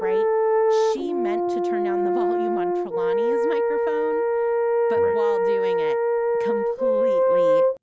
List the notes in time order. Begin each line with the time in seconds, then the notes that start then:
0.00 A4
0.98 F4
2.90 A#4
6.77 C5